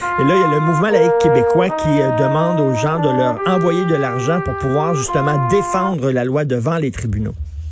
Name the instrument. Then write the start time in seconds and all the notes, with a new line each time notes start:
trombone
0.00 F4
0.89 A#3
1.67 D#4
2.96 D4
3.36 G4
5.07 F4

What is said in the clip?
Et là, il y a le mouvement laïque québécois qui demande aux gens de leur envoyer de l'argent pour pouvoir justement défendre la loi devant les tribunaux.